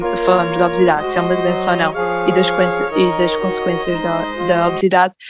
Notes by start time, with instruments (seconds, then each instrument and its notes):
0.00 bassoon A#3, saxophone F4, viola A#4, clarinet C#5
0.94 bassoon G#3, saxophone F#4, viola C5, clarinet D#5
1.45 bassoon F#3
1.92 bassoon F3, saxophone G#4, viola C#5, clarinet F5
2.89 bassoon D#3, saxophone A#4, clarinet D#5
3.37 saxophone F#4
3.85 bassoon G#3, saxophone D#4, viola C5
4.35 saxophone F4
4.61 saxophone F#4